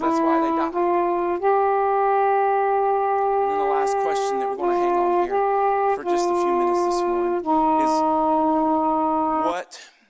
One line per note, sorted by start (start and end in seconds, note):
0.00 0.70 E4
0.70 1.39 F4
1.39 4.57 G4
4.57 5.27 F4
5.27 5.97 G4
6.01 7.41 F4
7.41 9.52 D#4